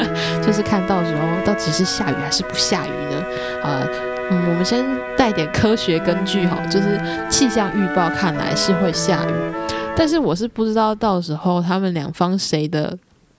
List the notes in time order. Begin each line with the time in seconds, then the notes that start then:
0.00 E3 E4 G#4 E5
0.60 A3 C#5
1.79 A#3 C#4 F#5
2.38 B3 F#4 B4 D#5
5.92 G3 E4 E5
6.25 F#3 F#5
6.55 E3 G5
7.14 A3 A4
7.72 D4 F#5
8.32 G#3 B4 E5
8.61 B3
8.91 E3 E4 A4 D5
9.24 G#4
9.52 A3 A4 C#5